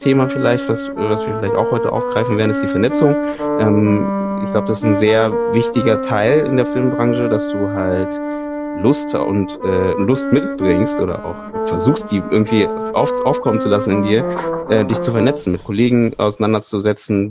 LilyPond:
\new Staff \with { instrumentName = "bassoon" } { \time 4/4 \tempo 4 = 125 cis'2 a4 ais4 | b4 cis'4 d'4 d4 | g2 d'8 a8 ais4 | c'4 d'2.~ |
d'1 | b4 cis'4 d'4 gis4 | a4 gis4 a4 b4 | c'4 g8 f8 e8 c8 f8 d8 | }